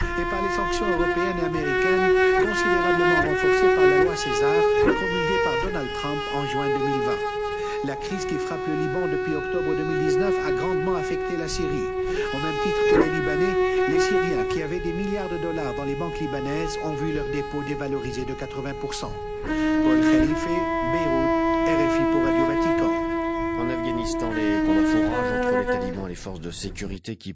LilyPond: \new Staff \with { instrumentName = "cello" } { \time 4/4 \tempo 4 = 74 f'2 fis'4 f'4 | fis'4 gis'4 ais'4 gis'4~ | gis'2 fis'2~ | fis'2. gis'4 |
fis'2 gis'2~ | gis'1 | dis'4 e'2.~ | e'2 dis'4 b4 | }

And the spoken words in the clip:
et par les sanctions européennes et américaines considérablement renforcées par la loi César promulguée par Donald Trump en juin 2020. La crise qui frappe le Liban depuis octobre 2019 a grandement affecté la Syrie. Au même titre que les Libanais, les Syriens qui avaient des milliards de dollars dans les banques libanaises ont vu leurs dépôts dévalorisés de 80%. Paul Khalife, Beyrouth, RFI pour Radio Vatican. En Afghanistan, les combats font rage entre les talibans et les forces de sécurité qui